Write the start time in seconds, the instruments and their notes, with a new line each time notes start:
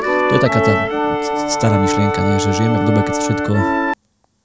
0.00 bassoon B3, saxophone D4, clarinet F#4, trumpet D5
0.44 bassoon A3, saxophone C#4, clarinet A4, trumpet E5
0.89 bassoon D4, saxophone D4, trumpet F#5
1.32 bassoon D3
2.64 bassoon D4
3.51 bassoon C#4, saxophone E4, trumpet A5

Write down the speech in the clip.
to je taká tá stará myšlienka, nie? že žijeme v dobe, keď sa všetko